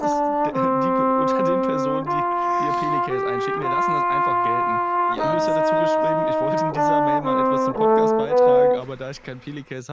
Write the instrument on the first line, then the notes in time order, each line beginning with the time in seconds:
trombone
0.00 D4
0.52 C4
2.06 F4
3.09 G4
3.62 F4
5.18 D#4
6.75 D4
7.22 C4
7.75 A3
8.27 B3